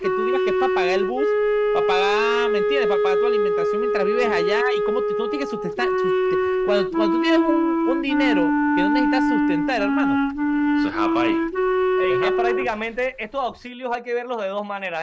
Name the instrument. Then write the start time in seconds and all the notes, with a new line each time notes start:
clarinet
0.00 F#4
1.12 G#4
5.76 F#4
6.90 E4
8.05 D4
9.74 C#4
10.33 D4
10.92 E4
11.51 F#4